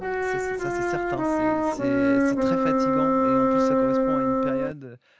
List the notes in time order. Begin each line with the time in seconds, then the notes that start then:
0.00 F#4
0.58 F4
1.17 D#4
1.76 C#4
2.35 C4